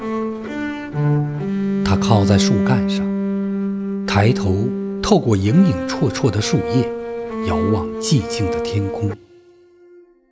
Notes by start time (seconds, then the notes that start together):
0.00 A3
0.47 D4
0.93 D3
1.38 G3
5.48 C4
6.39 A#3
7.30 A3
8.19 A#3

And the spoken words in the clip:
他靠在树干上，抬头透过影影绰绰的树叶，遥望寂静的天空。